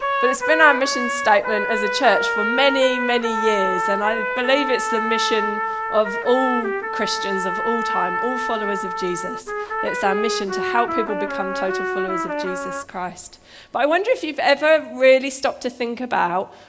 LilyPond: \new Staff \with { instrumentName = "trumpet" } { \time 4/4 \tempo 4 = 149 cis''4 b'4 cis''4. b'8~ | b'4 ais'2 b'4 | a'2 b'4 a'4~ | a'2. ais'8 a'8~ |
a'8 g'8 a'2.~ | a'2.~ a'8 gis'8 | a'8 b'8 gis'4 fis'4 e'8 d'8 | cis'4 fis'4 e'8 d'8 cis'4 | }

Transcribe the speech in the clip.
But it's been our mission statement as a church for many, many years. And I believe it's the mission of all Christians of all time, all followers of Jesus. That it's our mission to help people become total followers of Jesus Christ. But I wonder if you've ever really stopped to think about